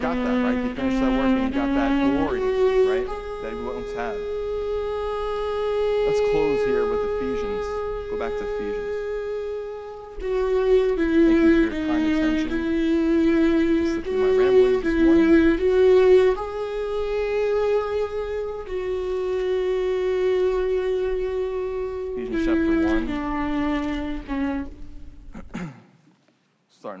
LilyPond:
\new Staff \with { instrumentName = "viola" } { \time 4/4 \tempo 4 = 78 b4 c'4 cis'4 fis'4 | gis'1~ | gis'1~ | gis'4~ gis'16 fis'4 e'4 dis'8.~ |
dis'16 e'2 fis'4 e'8.~ | e'16 fis'4 gis'2~ gis'8.~ | gis'16 fis'2.~ fis'8.~ | fis'4 e'4 d'4. cis'8 | }